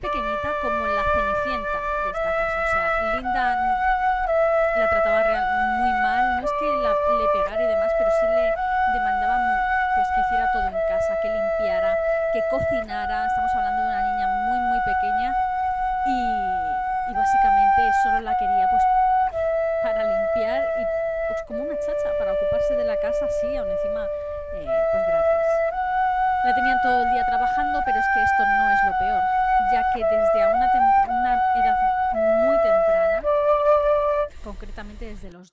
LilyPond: \new Staff \with { instrumentName = "flute" } { \time 4/4 \tempo 4 = 56 d''2 e''4 fis''4 | e''4 fis''4 d''4 e''4 | fis''2 e''2 | fis''1 |
g''4 fis''4 e''2 | d''2. e''4 | fis''2 g''4 fis''4 | e''8 fis''16 g''16 fis''4 e''4 d''4 | }